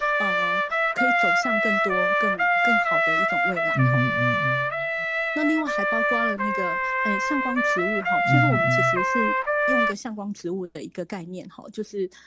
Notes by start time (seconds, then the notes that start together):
0.00 D5
0.70 E5
0.96 F5
1.43 E5
1.89 D5
2.38 F5
2.84 E5
3.29 F5
3.55 E5
3.78 D5
4.71 E5
5.66 D5
6.38 C5
7.55 D5
7.78 E5
8.04 F5
8.52 E5
8.96 C5
9.46 D5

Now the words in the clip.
呃可以走向更多更更好的一种未来哈。嗯嗯嗯嗯，那另外还包括了那个诶向光植物哈，最后我们其实是。用个向光植物的一个概念哈，就是